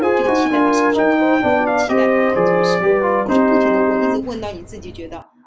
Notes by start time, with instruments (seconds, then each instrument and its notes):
0.00 tuba F4, trombone G#4, horn C5, trumpet G#5
0.26 tuba D#4, trombone F#4
0.49 tuba D4, trombone F4, horn A#4
0.94 trombone D#4, tuba D#4, trumpet G5
1.18 horn C5
1.40 tuba B3, trombone D4, horn D5
1.66 trumpet F5
1.88 tuba C4, trombone G4, horn C5, trumpet D#5
2.35 tuba F3, trombone G#4, trumpet D5
2.80 tuba G3, trombone G4, horn B4
3.02 trombone F4
3.27 tuba C4, trombone D#4, horn G4, trumpet C5